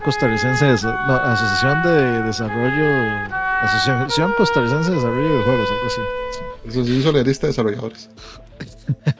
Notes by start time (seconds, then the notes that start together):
0.00 G#4
0.81 F#4
2.47 G#4
3.29 F#4
4.08 A#4
4.92 B4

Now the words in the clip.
Costarricense de, no, Asociación de Desarrollo, Asociación Costarricense de Desarrollo de Videojuegos, algo así. sí. Asociación Solidarista de Desarrolladores.